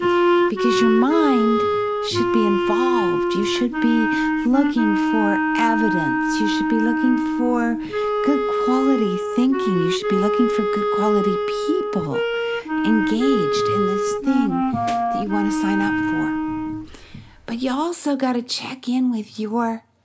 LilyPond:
\new Staff \with { instrumentName = "clarinet" } { \time 4/4 \tempo 4 = 114 f'4 fis'4 gis'2 | f'2. dis'4~ | dis'8 d'8 dis'2.~ | dis'2. gis'4~ |
gis'2 fis'4 gis'4~ | gis'2. ais'4 | dis'4 gis'2 cis'8 c'8 | ais4 dis'2. | }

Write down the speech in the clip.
Because your mind should be involved. You should be looking for evidence. You should be looking for good quality thinking. You should be looking for good quality people engaged in this thing that you want to sign up for. But you also got to check in with your